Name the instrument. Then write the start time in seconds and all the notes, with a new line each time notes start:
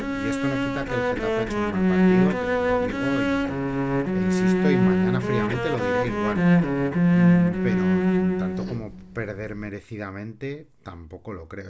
cello
0.00 C#4
0.87 B3
1.18 A3
1.48 G#3
1.73 F#3
2.31 B3
2.91 C#4
3.48 C#3
4.05 F#3
5.21 G#3
5.53 A#3
5.78 B3
6.08 G#3
6.36 F3
6.62 C#3
6.94 F3
7.52 F#3